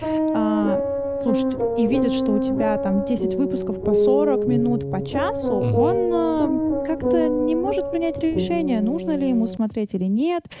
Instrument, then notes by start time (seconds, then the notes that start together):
tuba
0.01 D#4
0.65 C#4
1.26 C4
1.59 A#3
1.92 C4
2.56 C#4
3.18 F#3
3.83 G#3
4.46 C#3
5.13 C#4
5.42 B3
5.73 A#3
6.39 D#4
6.69 C#4
7.02 B3
7.64 C#4
8.34 F#3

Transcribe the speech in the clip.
а, слушатель, и видит, что у тебя там 10 выпусков по 40 минут, по часу, угу. он как-то не может принять решение, нужно ли ему смотреть или нет,